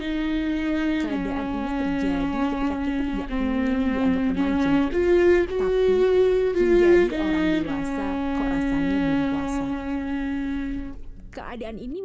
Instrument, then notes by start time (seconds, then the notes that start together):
viola
0.00 D#4
1.08 C#4
3.29 C4
4.35 C#4
4.92 F4
5.49 F#4
6.54 F4
7.10 D#4
7.65 C#4